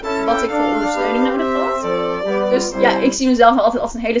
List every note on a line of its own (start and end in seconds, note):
0.00 0.48 C#4
0.00 0.49 E4
0.00 0.90 A4
0.00 0.26 A5
0.27 0.48 G5
0.48 1.34 D4
0.48 0.94 D4
0.48 1.38 F5
0.94 1.35 B3
0.94 1.80 G4
1.34 2.24 C4
1.34 1.80 C4
1.34 1.82 E5
1.80 2.24 F3
1.80 2.23 A4
1.80 2.71 D5
2.23 2.69 G3
2.23 2.72 B3
2.23 2.45 G4
2.50 2.72 F4
2.70 3.14 C3
2.70 3.18 G3
2.70 3.17 E4
2.70 3.16 C5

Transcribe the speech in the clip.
wat ik voor ondersteuning nodig had. Dus ja, ik zie mezelf altijd als een hele